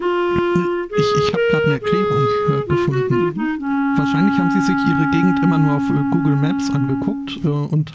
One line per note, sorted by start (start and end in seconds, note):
0.00 0.88 F4
0.89 1.33 G#4
1.33 1.77 A#4
1.81 2.66 G#4
2.66 2.88 F4
2.89 3.09 F#4
3.09 3.31 F4
3.35 3.57 D#4
3.57 7.56 C#4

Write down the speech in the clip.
Ich, ich habe gerade eine Erklärung äh, gefunden. Mhm. Wahrscheinlich haben sie sich ihre Gegend immer nur auf äh, Google Maps angeguckt äh, und